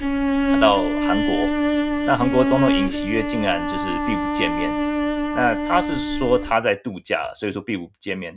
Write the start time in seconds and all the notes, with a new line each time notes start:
0.00 C#4
0.74 D4
2.18 C#4
2.91 D4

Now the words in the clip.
他到韩国，那韩国总统尹锡悦竟然就是避不见面。那他是说他在度假，所以说避不见面。